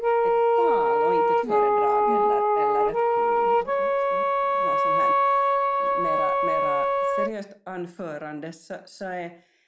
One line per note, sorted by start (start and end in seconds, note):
0.00 1.45 A#4
1.45 2.91 G#4
2.91 3.64 A#4
3.64 7.30 C#5